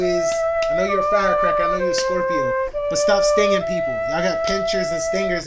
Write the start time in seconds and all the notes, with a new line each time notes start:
0.00 E5
0.87 D5
1.79 C5
2.73 D5
3.60 E5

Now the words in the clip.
is. I know you're a firecracker. I know you're a Scorpio, but stop stinging people. Y'all got pinchers and stingers